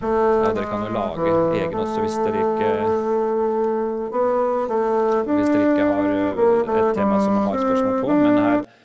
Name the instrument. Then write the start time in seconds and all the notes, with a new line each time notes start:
bassoon
0.01 A3
0.54 G#3
1.15 E3
1.71 A3
4.11 B3
4.68 A3
5.25 D4
6.36 A#3
6.66 A3
6.94 G3
7.50 C4
8.06 D4